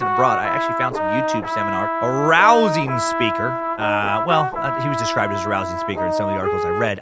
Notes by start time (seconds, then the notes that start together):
0.00 F#4
0.44 E4
0.95 D#4
1.43 E4
2.39 D#4
2.88 E4
3.80 D#4
4.05 E4
4.28 F#4
4.55 E4
5.95 D#4
6.42 G#4